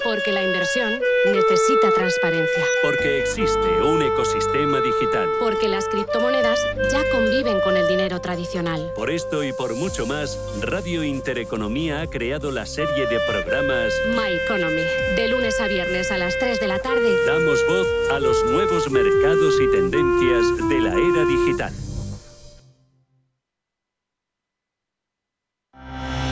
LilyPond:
\new Staff \with { instrumentName = "clarinet" } { \time 4/4 \tempo 4 = 89 cis''4. b'8 a'4 b'4~ | b'4 a'2.~ | a'4 d''4 c''4 d''4 | c''1~ |
c''2. d''4 | c''1~ | c''4 ais'2 a'4 | g'4. f'4 e'8 f'4 | }